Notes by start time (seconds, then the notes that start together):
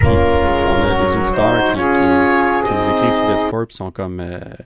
0.00 A#3 C#4 F4 A#4
0.44 G#3
0.87 F#3 F#4
1.32 D#4 C5
1.74 C#4 F4 G#4 C#5
2.64 C4 D#4 D#5